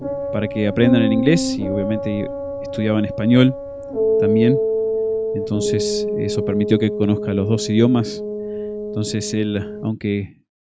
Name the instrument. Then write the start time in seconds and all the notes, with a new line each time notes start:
tuba
0.00 C#4
0.80 C4
1.61 C#4
3.93 A3
5.53 G#3